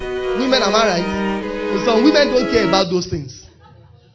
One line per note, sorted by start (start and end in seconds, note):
0.00 0.23 B3
0.00 0.47 F#4
0.00 0.94 B4
0.00 1.41 D#5
0.23 0.46 A#3
0.48 0.94 G#3
0.48 0.96 G#4
0.94 1.41 G3
0.94 2.36 D#4
0.94 1.41 A#4
1.41 2.36 G#3
1.41 2.59 G#4
1.41 2.36 B4
2.36 2.82 C#4
2.36 2.82 E4
2.36 2.82 E5
2.60 2.82 A#4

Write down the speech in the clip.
Women, am I right? Some women don't care about those things.